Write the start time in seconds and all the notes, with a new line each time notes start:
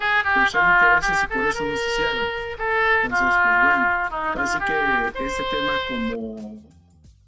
0.00 G#4
0.24 G4
0.53 F4
1.01 G4
1.30 A4
1.54 A#4
2.58 A4
3.10 F4
4.10 D#4
4.36 F4
4.59 G4
5.14 C5